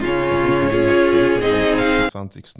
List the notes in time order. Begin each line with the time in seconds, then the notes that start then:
0.00 C#3 C#4 F4 C#5
0.70 C#4 F4 G#4
1.40 C4 D#4 D#5
1.77 F5